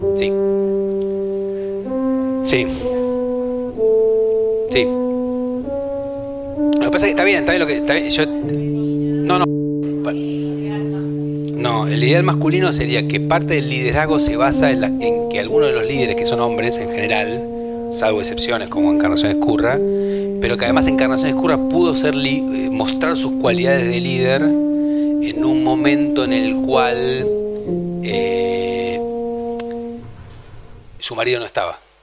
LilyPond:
\new Staff \with { instrumentName = "tuba" } { \time 4/4 \tempo 4 = 64 g2 c'4 b4 | a4 b4 cis'4 d'4~ | d'4 d2.~ | d2. d'8 c'8 |
ais8 a8 ais2. | d'4 g4 c'2~ | c'4 f4 d'4 dis'8 d'8 | c'8 ais8 gis8 f8 ais2 | }